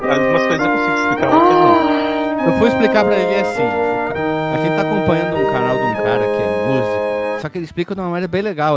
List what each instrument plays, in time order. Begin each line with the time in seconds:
0.00 tuba C4, trombone G4, horn C5, trumpet D#5
0.56 tuba D4, trombone F4, horn A#4, trumpet F5
1.16 tuba D#4, trombone D#4, trumpet G5
1.79 tuba D4
2.37 tuba C4, horn C5, trumpet G#5
2.64 trumpet G5
2.96 tuba G#3, trumpet F5
3.54 tuba A#3, trombone D4, horn A#4
4.14 tuba D#3, trombone D#4, trumpet G5
5.34 tuba G3, trumpet A#5
5.94 tuba G#3, horn C5, trumpet G#5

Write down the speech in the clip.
Algumas coisas eu consigo explicar, outras não. Ah, Eu vou explicar pra ele assim. o ca- A gente tá acompanhando um canal de um cara que é músico. Só que ele explica de uma maneira bem legal.